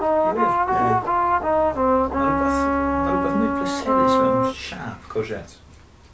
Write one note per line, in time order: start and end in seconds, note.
0.00 0.35 D#4
0.35 0.67 F4
0.67 1.02 F#4
1.06 1.41 F4
1.42 1.75 D#4
1.75 2.10 C4
2.12 3.84 C#4
3.84 4.54 C4